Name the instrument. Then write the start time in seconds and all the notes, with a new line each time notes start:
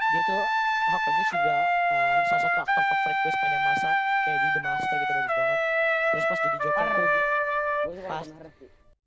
trumpet
0.00 A5
1.32 F5
2.66 G5
4.63 F#5
5.28 E5
6.59 D5